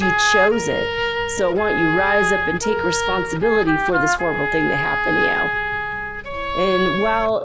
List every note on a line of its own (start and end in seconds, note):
0.00 0.51 G#4
0.51 1.55 A#4
1.56 2.61 G#4
2.61 3.39 A#4
3.41 3.65 G#4
3.65 3.92 G4
3.92 4.18 F4
4.18 6.24 G#4
6.24 7.28 C#5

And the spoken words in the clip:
you chose it so why don't you rise up and take responsibility for this horrible thing that happened to you? And while